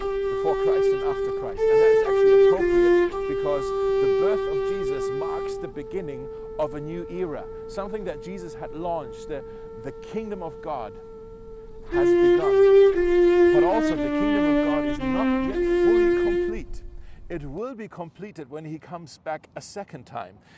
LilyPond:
\new Staff \with { instrumentName = "viola" } { \time 4/4 \tempo 4 = 116 g'2. a'4 | g'4 f'4 g'2~ | g'2. a'4~ | a'1~ |
a'1~ | a'2. f'4 | g'4 f'4. dis'8 d'4~ | d'4 c'4 f'2 | }